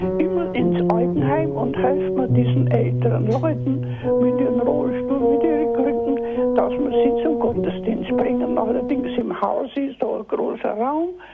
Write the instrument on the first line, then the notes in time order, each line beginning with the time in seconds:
tuba
0.00 F#3
0.58 F3
1.18 C#3
1.75 F#3
2.28 B2
4.04 B3
5.20 A#3
6.35 B3
6.90 A#3
7.54 F#3
8.08 B3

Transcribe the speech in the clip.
immer ins Altenheim und helfen wir diesen älteren Leuten mit ihren Rollstuhl, mit ihren Krücken, dass wir sie zum Gottesdienst bringen. Allerdings im Haus ist da ein großer Raum,